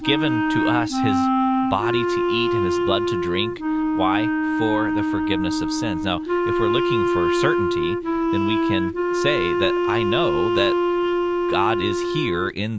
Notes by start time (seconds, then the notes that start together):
0.00 D#4
0.88 C4
1.77 F4
3.57 D#4
6.26 F4
8.01 E4
8.93 F4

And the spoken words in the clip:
given to us His body to eat and His blood to drink. Why? For the forgiveness of sins. Now, if we're looking for certainty, then we can say that I know that God is here in